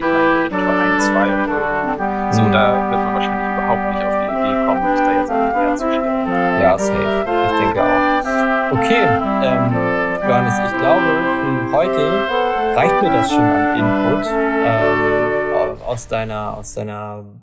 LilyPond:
<<
  \new Staff \with { instrumentName = "flute" } { \time 4/4 \tempo 4 = 122 b'4 d''4 b'4 a'4 | g'2.~ g'8. d''16~ | d''8. e''4 g''4 f''4 e''16~ | e''8. f''8 e''8 d''8 e''8 f''8 a''8 g''16~ |
g''8. e''4 f''4 e''4 d''16~ | d''4.~ d''16 c''2~ c''16 | e''4 fis''4 g''4 fis''4 | e''2 d''2 | }
  \new Staff \with { instrumentName = "oboe" } { \time 4/4 g'4 a'4. g'8 fis'4 | g'1~ | g'1~ | g'8. a'4 ais'4 c''4 d''16~ |
d''8. g'4 a'4 e'4 a'16~ | a'8. g'2.~ g'16 | c''2 d''8 e''8 a'4 | b'4 a'2. | }
  \new Staff \with { instrumentName = "clarinet" } { \time 4/4 e'4 d'2~ d'8. c'16 | b1~ | b8. c'4 d'4 c'8 d'8 e'16~ | e'16 c'4. g'4 f'8 e'8 d'16~ |
d'8. c'2.~ c'16~ | c'8. b4 e'2~ e'16 | g'4 a'4 g'8 e'8 d'4~ | d'4 cis'4 fis'2 | }
  \new Staff \with { instrumentName = "bassoon" } { \time 4/4 e4 fis4 g4 d4 | g1~ | g8. c'4 b4 a8 b8 c'16~ | c'8. f4 g4 a4 b16~ |
b8. c'4 a4 g4 f16~ | f8. g4 c2~ c16 | c'4 b8 a8 b8 cis'8 d'4 | g4 a4 d2 | }
>>